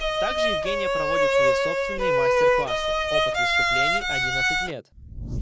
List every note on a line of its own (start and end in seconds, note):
0.00 0.64 D#5
0.64 1.98 C#5
1.98 2.65 B4
2.67 3.34 D#5
3.34 4.00 F5
4.00 4.68 F#5